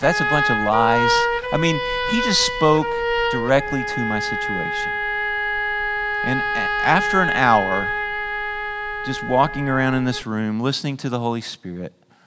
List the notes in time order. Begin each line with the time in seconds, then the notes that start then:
0.01 G#4
0.72 A#4
1.41 B4
2.80 A#4
3.56 G#4